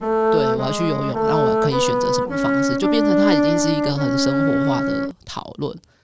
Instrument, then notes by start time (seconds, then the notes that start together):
bassoon
0.01 A3
0.57 G#3
1.13 A3
1.70 B3
2.29 C#4
2.80 D4
3.95 C#4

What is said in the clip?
对，我要去游泳，那我可以选择什么方式，就变成它已经是一个很生活化的讨论。